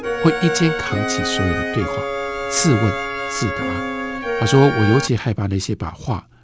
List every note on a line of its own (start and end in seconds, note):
0.00 0.89 A#3
0.00 0.87 A#4
0.00 0.91 C#5
0.00 1.78 F#5
0.87 1.77 C4
0.87 4.18 G#4
0.93 1.79 D#5
1.78 3.58 C#4
1.78 5.08 C#5
1.78 4.20 F5
3.58 4.22 C4
4.21 5.08 A#3
4.21 5.08 A#4
4.21 5.08 G5